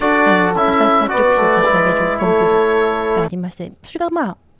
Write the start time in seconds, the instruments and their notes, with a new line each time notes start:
0.00 bassoon D4, trombone F#4, horn A4, oboe D5
0.54 bassoon C#4, trombone E4, oboe E5
1.08 bassoon B3, trombone F#4, horn B4, oboe D5
1.36 bassoon A3
1.65 bassoon G#3, trombone E4
2.18 bassoon A3, horn A4, oboe C#5